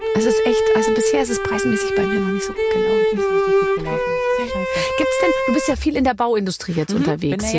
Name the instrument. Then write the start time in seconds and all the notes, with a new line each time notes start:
violin
0.00 A4
1.27 G4
2.56 A4
3.16 G4
3.85 B4
4.46 C5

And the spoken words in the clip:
Es ist echt, also bisher ist es preismäßig bei mir noch nicht so gut gelaufen. Nicht so richtig gut gelaufen. Scheiße. Gibt's denn, du bist ja viel in der Bauindustrie jetzt unterwegs bin ja hier.